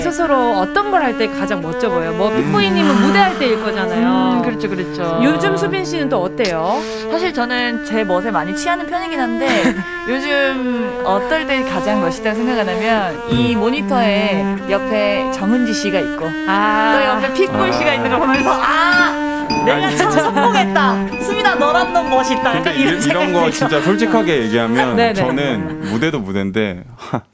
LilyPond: \new Staff \with { instrumentName = "cello" } { \time 4/4 \tempo 4 = 74 d'4 cis'4 b8 a8 g4 | a4 d2. | a4 d'2 e'4 | f'4 b4 c'4 a4 |
ais4 g4 c'4 d'4 | dis'8 d'8 c'4 ais8 c'8 d'4 | d4 g4 b4 c'4 | d'4 dis'4 ais4 dis4 | }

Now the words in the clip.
스스로 어떤 걸 할 때 가장 멋져 보여요? 뭐 픽보이님은 음. 무대할 때일 거잖아요. 음, 그렇죠, 그렇죠. 요즘 수빈 씨는 또 어때요? 사실 저는 제 멋에 많이 취하는 편이긴 한데 요즘 어떨 때 가장 멋있다고 생각하냐면 이 음. 모니터에 옆에 정은지 씨가 있고 아. 또 옆에 픽보이 아. 씨가 있는 걸 보면서 아 내가 참 성공했다. 수민아 너란 놈 멋있다. 근데 이런, 이런 거 진짜 솔직하게 얘기하면 네, 네. 저는 무대도 무대인데